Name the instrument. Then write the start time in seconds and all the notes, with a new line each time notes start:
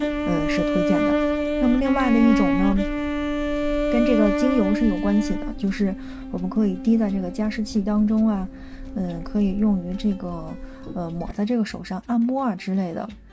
viola
0.00 D4
1.82 C#4
2.77 D4
5.52 C4